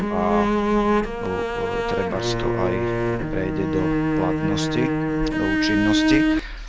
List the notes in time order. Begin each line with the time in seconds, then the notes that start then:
0.00 G#3
1.04 A#3
2.12 A#2
3.21 D#3
5.31 D#4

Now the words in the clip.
a uh, treba to aj prejde do platnosti, do účinnosti.